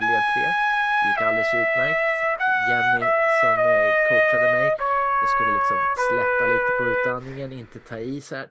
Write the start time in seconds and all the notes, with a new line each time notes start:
0.00 G#5
1.16 E5
2.38 F#5
3.01 E5
3.57 D#5
4.79 C#5
5.97 B4